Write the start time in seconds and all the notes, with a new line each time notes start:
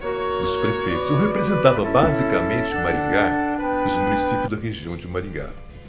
0.00 A#3 F#4 C#5
0.89 B3 D5
1.35 B4
1.80 C#4 E4 A4 E5
2.68 D4 F#5
3.58 B3 B4 G5